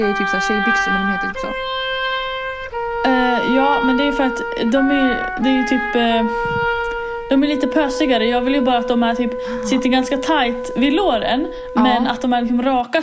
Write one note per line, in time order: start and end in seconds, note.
0.00 1.34 G4
1.34 2.69 C5
2.72 4.73 A#4
4.73 5.40 F#4
5.40 6.08 G#4
6.09 7.41 A#4
7.41 12.80 B4